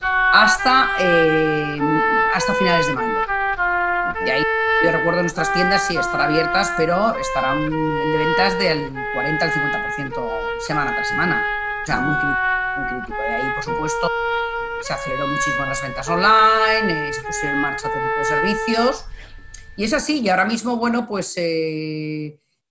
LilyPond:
\new Staff \with { instrumentName = "oboe" } { \time 4/4 \tempo 4 = 101 fis'4 g'2 a'4 | b'4 a'8 g'8 f'4 a'4~ | a'4 g'4 f'2 | c''4 ais'2 gis'4~ |
gis'4 ais'4 gis'2 | fis'2 gis'4 ais'4~ | ais'4 cis''2 a'4~ | a'4 gis'4 a'2 | }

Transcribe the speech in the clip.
hasta, eh, hasta finales de mayo. Y ahí yo recuerdo nuestras tiendas sí estar abiertas, pero estará a un nivel de ventas del 40 al 50% semana tras semana. O sea, muy crítico, muy crítico. De ahí, por supuesto, se aceleró muchísimo las ventas online, eh, se pusieron en marcha otro tipo de servicios. Y es así, y ahora mismo, bueno, pues eh,